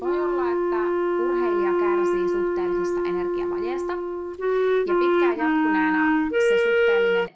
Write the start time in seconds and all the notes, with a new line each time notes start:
0.00 F4
4.38 F#4
4.85 F4
5.35 D#4
6.30 A#4